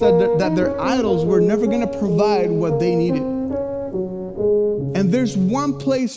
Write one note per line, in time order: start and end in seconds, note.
0.00 0.41 A#3
0.41 0.61 D#4
0.63 0.82 C#4
0.82 1.03 C4
1.06 1.25 A#3
1.25 1.65 G#3
1.65 2.06 C#4
2.06 2.68 G#3
2.68 3.08 A#3
3.08 3.49 C4
3.50 3.91 C#4
3.92 4.34 F#3
4.37 4.78 G#3
4.78 5.99 C#3